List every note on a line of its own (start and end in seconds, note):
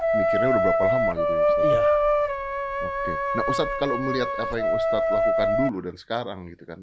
0.00 1.13 E5
1.15 2.27 D5
2.27 4.54 C#5
4.56 5.69 E5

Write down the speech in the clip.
Mikirnya udah berapa lama gitu ya Ustadz? iya. Oke. Nah Ustadz kalau melihat apa yang Ustadz lakukan dulu dan sekarang gitu kan.